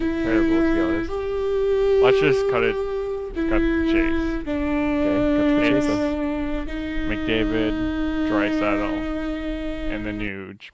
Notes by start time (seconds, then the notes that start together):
0.00 E4
1.08 G4
3.35 E4
4.45 D4
6.67 D#4